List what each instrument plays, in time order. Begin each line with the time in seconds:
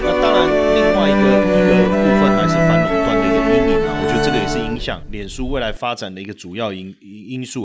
0.00 cello B3, viola D4, violin F#4 D5
0.47 cello A3
0.94 cello G3, violin B4
1.43 cello F#3
1.89 cello G3, violin E5
2.39 cello E3
2.85 cello A3, viola C#4, violin A4
3.79 cello D3, viola A3, violin F#5